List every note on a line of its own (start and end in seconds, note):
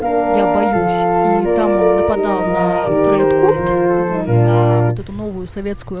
0.00 0.71 A#3
0.00 0.72 D4
0.00 0.72 A#4
0.00 1.42 F5
0.72 1.43 F3
0.72 2.13 F4
0.72 1.42 A4
1.43 1.78 A#3
1.43 3.88 A#4
1.43 2.14 D5
1.78 2.13 A3
2.13 2.46 G3
2.13 2.47 D#4
2.13 2.84 D#5
2.46 2.81 F3
2.46 2.82 F4
2.84 3.57 D#3
2.84 3.54 G4
2.84 3.17 D5
3.17 4.23 C5
3.54 4.27 F3
3.54 4.07 F4
3.88 4.23 A4
4.10 4.26 D#4
4.25 4.97 A#2
4.25 4.97 D4
4.25 4.96 F4
4.25 4.95 A#4